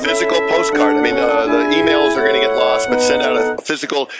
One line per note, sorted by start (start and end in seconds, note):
0.00 0.70 C#4
0.00 0.73 E4
0.00 1.43 A4
0.00 0.72 E5
0.70 1.06 D4
0.70 1.10 D4
0.70 1.44 F#5
1.08 1.44 C#4
1.08 1.27 C#4
1.27 1.44 D4
1.44 1.80 D4
1.44 2.88 E4
1.44 2.17 G#4
1.44 2.14 G#5
1.82 2.17 E4
2.14 2.87 A3
2.14 2.88 C#5
2.14 3.57 F#5
2.87 3.57 B3
2.87 3.57 D#4
2.87 3.21 B4
3.21 3.57 A4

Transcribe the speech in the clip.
physical postcard. I mean, uh, the emails are going to get lost, but send out a physical,